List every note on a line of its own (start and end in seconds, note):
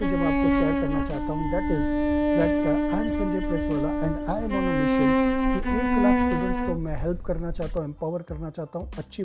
0.00 1.11 C#4
1.11 4.48 D4
4.48 5.61 C4
5.63 6.77 B3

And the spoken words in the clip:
है जो मैं आपको शेयर करना चाहता हूँ that is that I am Sanjay Presswala and I am on a mission कि एक लाख स्टूडेंट्स को मैं हेल्प करना चाहता हूँ एम्पावर करना चाहता हूँ, अच्छी